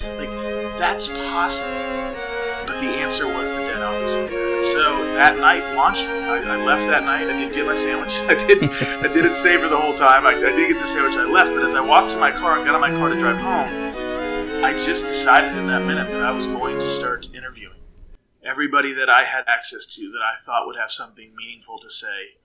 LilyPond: <<
  \new Staff \with { instrumentName = "violin" } { \time 4/4 \tempo 4 = 112 dis''2 f''2 | fis''4 gis''4 f''4 dis''4 | cis''4 dis''4 f''4 g''4 | gis''4 g''4 gis''2 |
f''2. fis''8 gis''8 | a''4 gis''4 fis''2 | gis''2 dis''8 f''8 fis''4 | f''4 dis''2 cis''4 | }
  \new Staff \with { instrumentName = "violin" } { \time 4/4 c''2 cis''2~ | cis''4 dis''4. cis''8 c''4 | ais'4 gis'2 ais'4 | c''4 ais'4 gis'4 c''4 |
cis''2. a'8 b'8 | cis''4 gis'4 cis''4 b'4~ | b'2 fis'8 gis'8 a'8 gis'8~ | gis'4 ais'4 gis'8 fis'8 f'4 | }
  \new Staff \with { instrumentName = "viola" } { \time 4/4 gis'1 | ais'4 gis'2~ gis'8 fis'8 | f'4 dis'4 cis'2 | dis'4 cis'4 dis'4 gis'4~ |
gis'2. fis'4 | e'2. dis'4 | e'4 b8 cis'8 dis'2~ | dis'8 cis'4 c'16 ais16 c'4 gis4 | }
  \new Staff \with { instrumentName = "cello" } { \time 4/4 gis2 cis'4 c'4 | ais4 c'4 cis'4 gis4 | ais4 c'4 cis'4 ais4 | gis4 ais4 c'4 gis4 |
cis'2. d'4 | cis'4 b4 a4 b4 | e8 fis8 gis8 a8 b4 c'4 | cis'4 fis4 gis4 cis4 | }
>>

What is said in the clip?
Like that's possible. But the answer was the dead opposite of that. And so that night launched me. I, I left that night. I did get my sandwich. I did. I didn't stay for the whole time. I, I did get the sandwich. I left. But as I walked to my car and got in my car to drive home, I just decided in that minute that I was going to start interviewing everybody that I had access to that I thought would have something meaningful to say